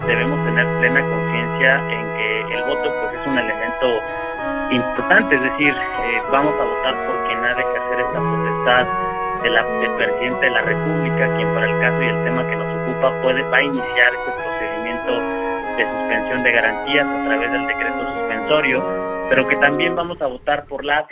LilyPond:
<<
  \new Staff \with { instrumentName = "trumpet" } { \time 4/4 \tempo 4 = 96 e''1 | fis''4 gis''2.~ | gis''4 fis''4 e''2 | dis''4 cis''2 dis''4 |
e''1~ | e''2 fis''4 gis''4~ | gis''2~ gis''8 fis''8 f''4~ | f''2 dis''2 | }
  \new Staff \with { instrumentName = "flute" } { \time 4/4 b'1~ | b'2. dis''4 | cis''4. b'4. cis''4 | b'2 ais'4 b'4~ |
b'1~ | b'1 | ais'4 gis'2.~ | gis'4 ais'2 gis'8 fis'8 | }
  \new Staff \with { instrumentName = "trombone" } { \time 4/4 gis'1 | dis'4 e'2 dis'4 | e'4 fis'4 gis'4 fis'4~ | fis'4 gis'4 fis'2 |
b8 fis'8 gis'2.~ | gis'2 fis'4 e'4~ | e'4 dis'2 cis'4~ | cis'2. c'4 | }
  \new Staff \with { instrumentName = "double bass" } { \time 4/4 e1 | b4 e'4. dis'8 cis'8 c'8 | cis'4 dis'4 gis4 ais4 | b4 e4 fis4 b8 a8 |
gis8 fis8 e2.~ | e2 dis'4 e'4 | cis'4 c'2 cis'4~ | cis'8 c'8 ais8 gis8 fis4 gis4 | }
>>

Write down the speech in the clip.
debemos tener plena conciencia en que el voto pues es un elemento importante, es decir, eh, vamos a votar por quien ha de ejercer esta potestad de la, del presidente de la República, quien para el caso y el tema que nos ocupa puede, va a iniciar este procedimiento de suspensión de garantías a través del decreto suspensorio, pero que también vamos a votar por las